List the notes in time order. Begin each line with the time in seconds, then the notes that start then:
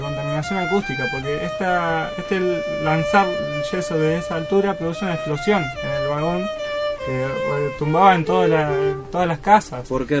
0.00 D#5
0.42 F5
0.81 G5
1.22 D#5
1.67 D5
4.92 D#5
5.35 F5
5.75 D5
6.18 D#5
6.58 D5
6.98 C5
7.82 A#4
8.25 A4
8.67 G4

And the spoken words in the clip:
contaminación acústica, porque esta, este lanzar el yeso de esa altura produce una explosión en el vagón que tumbaba en, toda la- en todas las casas. Porque